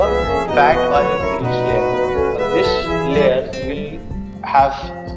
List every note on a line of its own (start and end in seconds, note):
0.00 0.25 G#3
0.00 0.26 B3
0.00 0.49 G#4
0.00 0.47 E5
0.25 0.49 A#3
0.25 0.47 C#4
0.47 0.95 B3
0.47 0.58 D#4
0.47 0.72 F#4
0.47 0.92 D#5
0.60 0.72 E4
0.73 1.20 F#4
0.73 1.20 B4
0.92 1.40 F#3
0.92 1.39 C#5
1.20 1.42 E4
1.20 1.40 A#4
1.40 1.87 B2
1.40 2.12 D#4
1.40 2.35 F#4
1.40 2.38 B4
1.91 2.13 B3
2.12 2.37 A3
2.12 2.36 C#4
2.37 2.61 G#3
2.37 2.84 B3
2.37 2.60 B4
2.37 3.09 E5
2.61 2.82 F#3
2.61 2.84 A4
2.82 3.29 E3
2.82 3.31 E4
2.82 3.32 G#4
3.10 3.33 D5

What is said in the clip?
a fat, oil, and grease layer. Now, this layer will have